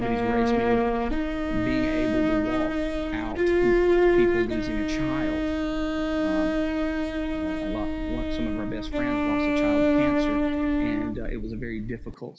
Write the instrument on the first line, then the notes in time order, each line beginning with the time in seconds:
viola
0.00 A#3
1.11 D#4
3.36 F4
4.49 D#4
8.90 D4